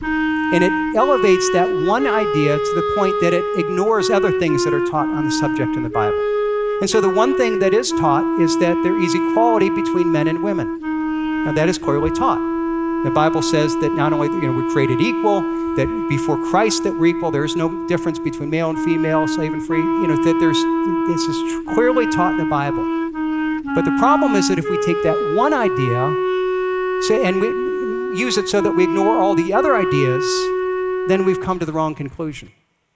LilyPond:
\new Staff \with { instrumentName = "clarinet" } { \time 4/4 \tempo 4 = 61 dis'4 fis'4 gis'2 | fis'8 f'8 dis'4 gis'4 fis'4 | e'2. dis'4 | e'1~ |
e'2. dis'4 | e'2 dis'4 e'8 dis'8 | cis'4 gis'4 fis'2~ | fis'4 e'4 fis'2 | }